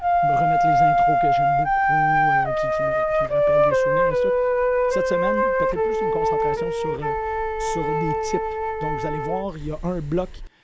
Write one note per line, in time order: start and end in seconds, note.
0.00 1.64 F5
1.64 2.45 G5
2.45 3.27 D#5
3.29 3.70 D5
3.70 4.10 C5
4.10 4.91 B4
4.91 5.73 C5
5.75 6.56 A4
6.56 6.97 A#4
7.00 9.47 A4